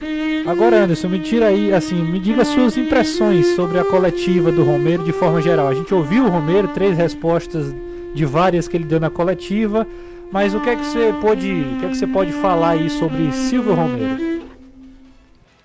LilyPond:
\new Staff \with { instrumentName = "viola" } { \time 4/4 \tempo 4 = 133 dis'4 f'4 dis'2~ | dis'4 d'4 dis'4 f'4 | g'4 f'2 g'4~ | g'4 d'2. |
f'1~ | f'2. d'4~ | d'4 c'2 d'4~ | d'4 c'4 b4 c'8 e'8 | }